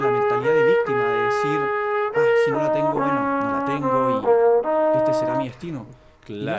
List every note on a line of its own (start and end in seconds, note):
0.00 0.42 G#4
0.43 0.85 A#4
0.85 2.12 G#4
2.13 2.53 A#4
2.53 2.96 D#4
2.97 3.80 C#4
3.80 4.22 C4
4.24 4.63 A#3
4.63 5.48 D#4